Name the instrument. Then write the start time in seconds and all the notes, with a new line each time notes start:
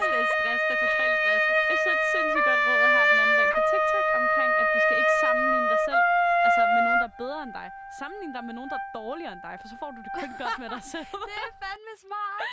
trumpet
0.01 D#5
2.35 D5
3.53 D#5
5.91 F5
7.06 G5